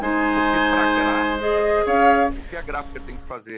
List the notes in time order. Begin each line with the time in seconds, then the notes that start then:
0.00 G#3 D#4 C5 G#5
1.39 G#4 D#5
1.85 C#4 C#5 F5